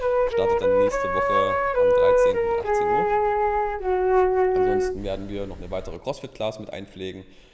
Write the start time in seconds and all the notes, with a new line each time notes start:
0.00 B4
0.31 A#4
0.61 B4
0.91 C#5
1.74 B4
2.33 A#4
2.64 G#4
3.80 F#4